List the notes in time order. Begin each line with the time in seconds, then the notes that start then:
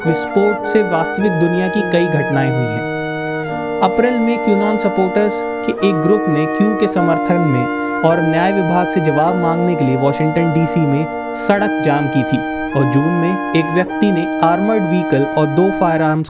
0.00 A#3 D4 A#4 F#5
0.29 F5
0.59 G#3 F#5
1.16 F#3 D#4 G#5
1.74 F3
2.33 D#3 F#5
3.44 A#3 D4 F5
5.76 D#4 F#4 D#5
6.94 D4 F4 F5
8.07 D#4 G5
9.25 A#3 D4 F5
11.56 D#4 G5
12.69 D4 F4 G#5
13.85 D#4 G5